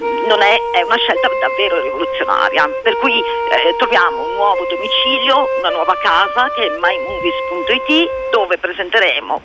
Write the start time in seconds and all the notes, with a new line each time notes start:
0.01 A#4
1.13 C5
2.83 A#4
4.52 C5
5.66 D5
6.81 C5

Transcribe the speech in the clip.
è, è, una scelta davvero rivoluzionaria. Per cui eh, troviamo un nuovo domicilio, una nuova casa che è mymovies.it dove presenteremo